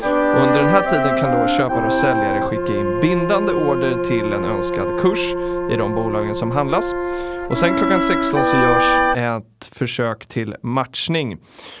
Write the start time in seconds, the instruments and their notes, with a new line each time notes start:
0.00 bassoon B3, clarinet D4, oboe G4, flute D5
0.82 clarinet C4, bassoon C4, flute E5
1.23 clarinet D4, flute F5
1.66 bassoon C3, clarinet E4, oboe C5, flute G5
2.49 bassoon F3, clarinet F4, flute A5
6.66 bassoon F4
7.49 bassoon C#4, clarinet E4, oboe E5
8.32 bassoon B3, oboe D5, flute G5